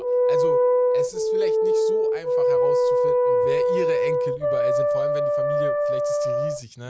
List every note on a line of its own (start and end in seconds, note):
0.00 1.10 B4
1.13 2.23 A4
2.23 4.40 B4
4.40 6.60 D5